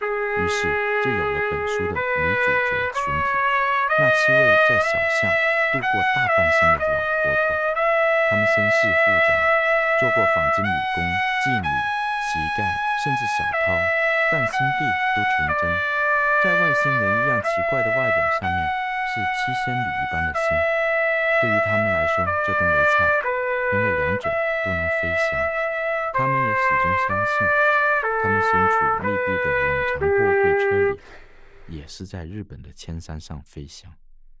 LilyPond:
\new Staff \with { instrumentName = "trumpet" } { \time 4/4 \tempo 4 = 62 gis'2 b'4 cis''4 | dis''4 e''4 fis''8 e''8 dis''4 | e''2. fis''4 | gis''2 e''4 fis''4 |
d''2 e''4 fis''4~ | fis''4 e''2 d''4 | b'4 e''2 c''4 | d''4 a'4 b'4 g'4 | }